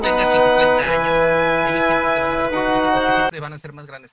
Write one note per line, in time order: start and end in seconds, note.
0.00 0.83 B3
0.00 0.84 D#4
0.00 2.92 B4
0.00 0.81 F#5
0.81 1.68 E3
0.81 2.52 E4
0.81 2.47 G#5
1.68 2.50 E4
2.50 3.30 D#4
2.50 3.30 F#4
2.50 3.30 F#5
2.92 3.30 C5